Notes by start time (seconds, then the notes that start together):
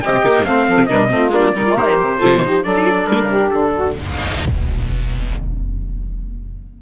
0.00 C4 G4 D#5 G5
0.23 A#3
0.44 A3 C4 C5 F5
0.67 F3 A4
0.86 G3 D4 A#4 D#5
1.08 A3 C4 F4
1.31 A#3 D4 D5
1.54 G3 D#4 A#4
1.65 F4
1.76 D#3 G4 C5
2.00 C3
2.16 F3 F4 A4
2.42 D#4 G4
2.63 F#3 D4 A4 D5
3.06 G3 A#4
3.28 G4
3.50 D3 A4
3.75 F#4